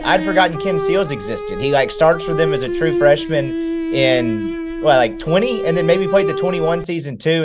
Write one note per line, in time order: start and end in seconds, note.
0.00 0.50 D#4
0.53 1.05 G4
1.05 2.10 G#4
2.11 2.64 G4
2.65 3.16 F4
3.16 5.26 E4
5.26 6.84 G4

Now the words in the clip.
I'd forgotten Ken Seals existed. He like starts for them as a true freshman in well, like 20 and then maybe played the 21 season too.